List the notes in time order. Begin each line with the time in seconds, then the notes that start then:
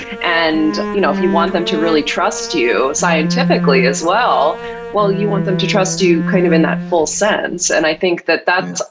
0.00 A#3
0.52 G#3
0.98 G3
1.49 A3
1.98 A#3
2.99 F3
3.98 A#3
4.99 E3
5.98 F3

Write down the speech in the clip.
And you know if you want them to really trust you scientifically as well well you want them to trust you kind of in that full sense. And i think that that's yeah.